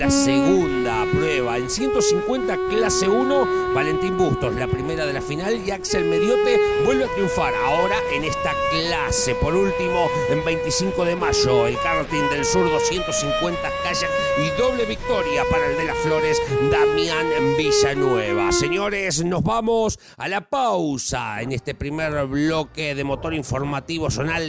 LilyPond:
\new Staff \with { instrumentName = "violin" } { \time 4/4 \tempo 4 = 102 cis'4 fis'2 gis'4 | fis'1~ | fis'2 gis'2 | b'2 cis''4 b'4~ |
b'2. gis'4 | cis''8 b'8 ais'4 dis''4 cis''4~ | cis''4. b'4. ais'4 | gis'4 ais'4 gis'8 fis'8 f'4 | }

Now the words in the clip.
la segunda prueba. En 150 clase 1, Valentín Bus la primera de la final, y Axel Mediote vuelve a triunfar ahora en esta clase. Por último, en 25 de mayo, el karting del sur 250 kayak y doble victoria para el de las Flores, Damián Villanueva. Señores, nos vamos a la pausa en este primer bloque de motor informativo zonal.